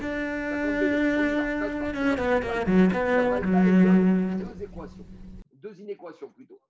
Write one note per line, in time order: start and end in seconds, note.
0.00 1.94 D4
1.94 2.18 C#4
2.18 2.42 B3
2.42 2.66 A#3
2.66 2.90 F#3
2.92 3.41 B3
3.42 4.39 F#3